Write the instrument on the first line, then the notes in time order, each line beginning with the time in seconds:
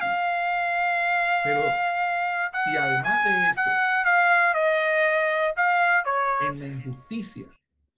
trumpet
0.00 F5
2.53 F#5
3.03 G#5
3.55 F#5
4.05 F5
4.54 D#5
5.56 F5
6.05 C#5